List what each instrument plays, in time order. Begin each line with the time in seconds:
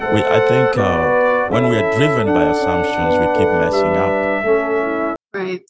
0.00 tuba A3, trombone A4, horn C5, trumpet F#5
0.73 tuba B3, trombone F#4, horn B4, trumpet D5
1.47 tuba C#4, trombone E4, horn A4, trumpet E5
2.22 trombone D4, tuba D4, trumpet F#5
2.58 tuba C#4
2.95 tuba B3, horn B4
3.34 tuba A3
3.71 tuba G3, trumpet E5
4.43 tuba A3, trombone C#4, horn A4
4.81 horn E4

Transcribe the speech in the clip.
We, I think, uh, when we are driven by assumptions, we keep messing up. Right.